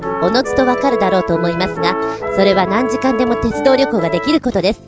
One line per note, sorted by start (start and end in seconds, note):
0.00 0.42 F#3
0.00 0.43 C#4
0.00 0.44 A4
0.00 0.43 A4
0.42 0.85 G#3
0.42 0.65 B3
0.42 1.10 B4
0.42 0.87 D5
0.65 1.74 E4
0.87 1.31 A3
0.87 1.31 C#5
1.10 1.54 A4
1.31 1.75 E3
1.31 1.75 B4
1.55 1.76 G#4
1.74 2.18 A3
1.74 2.18 C#4
1.74 2.17 E4
1.74 2.19 A4
2.17 2.62 G#3
2.17 2.60 B4
2.17 2.65 E5
2.24 3.50 E4
2.62 3.50 A3
2.62 4.37 A4
2.62 3.50 C#5
3.50 3.94 D4
3.50 3.94 F#5
3.94 4.38 C#4
3.94 4.38 E4
3.94 4.38 E5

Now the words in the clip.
おのずとわかるだろうと思いますが、それは何時間でも鉄道旅行ができることです。